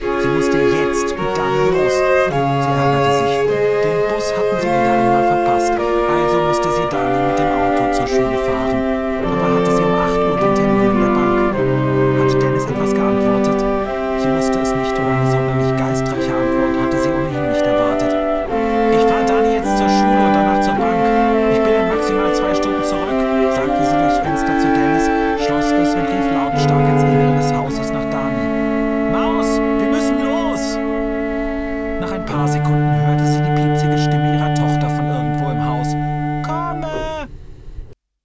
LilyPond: <<
  \new Staff \with { instrumentName = "flute" } { \time 4/4 \tempo 4 = 52 cis''4. dis''8 f''4 dis''4 | f''4 d''4 f''4 e''4 | d''2 c''4 d''4 | e''2 c''4 d''8 e''8 |
f''4 g''4 f''8 e''8 d''4 | e''8 f''8 g''4 f''2 | e''1 | fis''1 | }
  \new Staff \with { instrumentName = "violin" } { \time 4/4 gis'4 ais'8 c''8 cis''4 c''4~ | c''4 ais'4 g'2 | a'4 g'8 f'8 dis'4 g'4~ | g'1 |
a'4 b'4 a'4. g'8~ | g'4 a'2 gis'4 | a'1~ | a'1 | }
  \new Staff \with { instrumentName = "viola" } { \time 4/4 f'4 fis'4 gis'2 | f'2 d'4 c'4~ | c'4 b4 g4 b4 | c'2 e'4 d'4 |
c'4 d'4 c'4 d'4 | c'8 d'8 e'4 d'8 cis'8 b4 | cis'1 | d'1 | }
  \new Staff \with { instrumentName = "double bass" } { \time 4/4 cis'4 fis4 cis4 gis4 | a4 ais4 b4 c'4 | f4 g4 c4 g4 | c'4 c4 c'4 b4 |
a4 g4 a4 b4 | c'4 cis'4 d'4 d4 | a1 | d1 | }
>>